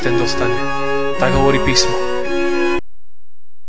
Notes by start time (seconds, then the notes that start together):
0.00 C#3 F4 C#5 G#5
0.32 F#4
0.57 G#4
1.13 F#3 F#4 A#5
1.40 G#3
1.70 A#3
1.97 B3
2.23 C#4 F4 G#5
2.53 B4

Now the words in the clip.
ten dostane. Tak hovorí písmo.